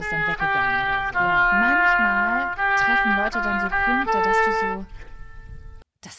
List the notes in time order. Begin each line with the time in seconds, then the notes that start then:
0.00 G#4
0.38 G4
1.13 F4
2.56 G4
3.32 F4
3.70 G4
4.05 A4